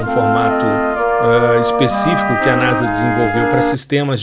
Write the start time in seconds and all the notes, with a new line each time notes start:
0.00 A3 C4 F4 F5
0.49 D#5
0.95 A#3 D5
1.89 G3 G4 D#5
2.36 C4 D#4
2.80 G#3 G#4 F5
3.32 A#3 D4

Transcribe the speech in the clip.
um formato uh, específico que a NASA desenvolveu para sistemas